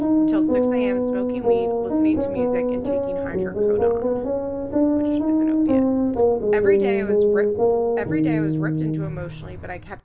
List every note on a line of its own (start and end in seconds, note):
0.00 0.47 D#4
0.48 1.42 B3
1.43 1.89 A#3
1.89 2.13 D#4
2.16 2.35 C#4
2.35 2.83 B3
2.84 3.31 C#4
3.33 3.54 F#3
3.54 3.78 G#3
3.78 4.01 A#3
4.01 4.23 B3
4.23 4.71 C#4
4.72 5.19 D4
5.19 5.66 D#4
5.67 6.14 C4
6.15 6.39 A#3
6.41 6.62 G#3
6.62 7.07 G3
7.07 7.54 G#3
7.58 8.05 A#3
8.05 9.00 D#3